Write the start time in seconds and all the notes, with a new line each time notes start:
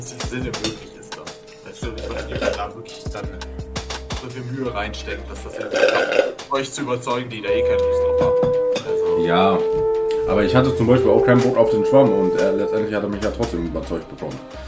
0.00 A4
7.44 B4
8.85 A4
10.89 G4
11.57 A4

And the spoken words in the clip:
Sinne möglich ist dann. Weißt du, ich weiß nicht, ob da wirklich dann so viel Mühe reinsteckt, dass das klappt. euch zu überzeugen, die da eh keine Lust drauf haben. Also, Ja, aber ich hatte zum Beispiel auch keinen Bock auf den Schwamm und er, letztendlich hat er mich ja trotzdem überzeugt bekommen.